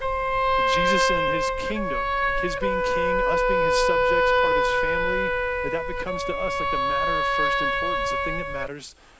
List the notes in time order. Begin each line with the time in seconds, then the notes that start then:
0.00 C5
1.74 C#5
2.60 B4
6.06 C#5